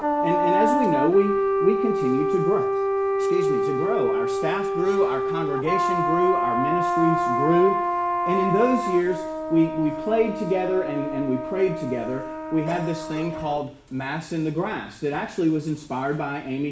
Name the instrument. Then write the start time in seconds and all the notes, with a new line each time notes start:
trombone
0.00 D4
1.11 G4
5.66 F4
9.04 D#4